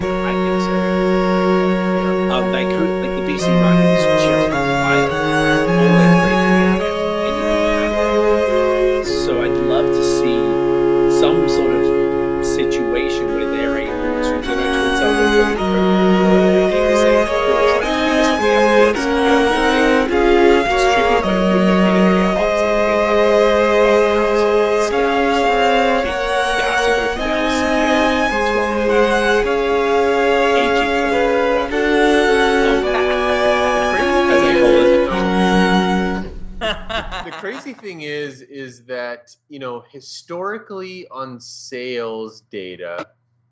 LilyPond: <<
  \new Staff \with { instrumentName = "violin" } { \time 4/4 \tempo 4 = 53 cis''2. dis''4 | f''8 fis''8 gis''4 dis''2 | cis''1~ | cis''8. fis''4 dis''2 gis''16~ |
gis''8. fis''4 f''4 dis''4~ dis''16~ | dis''2 f''4 fis''4 | gis''4. fis''8 f''2 | fis''4 gis''2 fis''4 | }
  \new Staff \with { instrumentName = "violin" } { \time 4/4 ais'2. c''4 | cis''2. c''4 | gis'1~ | gis'8. fis'8 gis'8 ais'4 c''8 cis''8 dis''16~ |
dis''16 c''8 ais'4 gis'8 cis''4. c''16~ | c''2 cis''2 | dis''4 c''4 cis''4. b'8 | a'4 d''4 cis''8 b'8 ais'4 | }
  \new Staff \with { instrumentName = "viola" } { \time 4/4 fis'1 | gis'2~ gis'8 dis'8 gis'8 fis'8 | f'1~ | f'16 dis'8 cis'4 fis'4. gis'8 dis'16~ |
dis'16 gis'8 cis'8 dis'8 f'8 fis'16 gis'16 ais'4 gis'16~ | gis'2. ais'4 | dis'4 gis'2. | fis'2 f'4 cis'4 | }
  \new Staff \with { instrumentName = "cello" } { \time 4/4 fis2. f8 dis8 | cis8 dis8 f8 fis8 gis2 | cis2.~ cis8. cis'16~ | cis'16 b8 ais8 gis8 fis4 gis8 ais8 c'16~ |
c'16 gis8 ais8 c'8 cis'8 ais8 fis4 gis16~ | gis2 cis'8 c'8 ais4 | c'4 gis4 cis'2 | d'8 cis'8 b4 cis'4 fis4 | }
>>